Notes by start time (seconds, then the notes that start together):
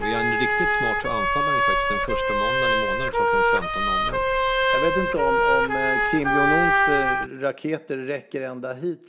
0.00 G#4
1.03 C#5
2.08 C5
3.13 A#4
3.61 D#5
4.12 C5
5.17 A#4
5.68 G#4
6.24 G4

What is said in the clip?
Och är han riktigt smart så anfaller han ju faktiskt den första måndagen i månaden klockan 15.00. Jag vet inte om, om eh, Kim Jong-Uns eh, raketer räcker ända hit.